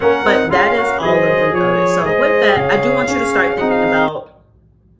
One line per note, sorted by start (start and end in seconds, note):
0.00 0.25 A#3
0.00 0.25 C#4
0.00 0.51 A#4
0.00 0.50 F#5
0.25 0.50 C4
0.25 0.49 D#4
0.49 1.03 C#4
0.49 0.75 F4
0.49 0.77 G#4
0.49 1.02 F5
0.76 1.01 F#4
0.76 1.04 A#4
1.01 1.52 F#3
1.01 3.06 G#4
1.01 1.53 C5
1.01 1.54 D#5
1.52 2.03 F3
1.52 2.04 C#5
1.52 2.05 C#5
2.03 2.54 G#3
2.03 2.57 C5
2.03 2.55 D#5
2.55 3.06 C#3
2.55 3.07 C#5
2.55 3.57 F5
3.06 3.57 C#4
3.06 3.59 C#4
3.06 4.08 G#4
3.58 4.08 C4
3.58 4.08 D#4
3.58 3.70 F#5
3.70 4.08 F5